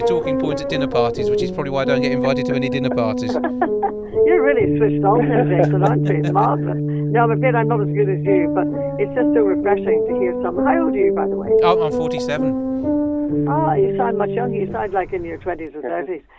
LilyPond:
\new Staff \with { instrumentName = "tuba" } { \time 4/4 \tempo 4 = 131 ais8 c'8 cis'8 c'8 ais8 gis8 fis4 | b1 | gis4 a4 d2~ | d1~ |
d2 d'4 cis'4 | d'4 g8 a8 b4 c'4 | g4 a4 b4 c'4 | d'4 d4 g2 | }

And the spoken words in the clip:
a talking point at dinner parties, which is probably why I don't get invited to any dinner parties. You're really switched on there, Jason, aren't you? It's marvellous. No, I'm afraid I'm not as good as you, but it's just so refreshing to hear some. How old are you, by the way? Oh, I'm 47. Oh, you sound much younger. You sound like in your 20s or 30s.